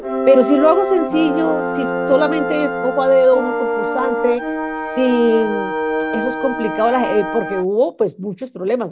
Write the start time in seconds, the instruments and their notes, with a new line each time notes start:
0.00 saxophone C4, bassoon C4, horn G4, clarinet E5
1.09 bassoon F3, horn A4, clarinet F5
3.28 bassoon A#3, saxophone D4, horn A#4
4.36 saxophone D#4, bassoon D#4, clarinet G5
5.45 bassoon D#3
6.55 bassoon D#4